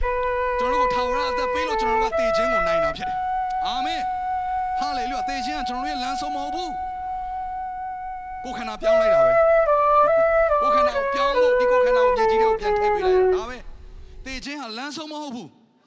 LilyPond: \new Staff \with { instrumentName = "flute" } { \time 4/4 \tempo 4 = 143 b'1 | a'4 e''2 fis''4~ | fis''1~ | fis''1~ |
fis''1~ | fis''4 e''2 d''4 | e''4 d''4 cis''4 b'4~ | b'4 a'4 gis'4 fis'4 | }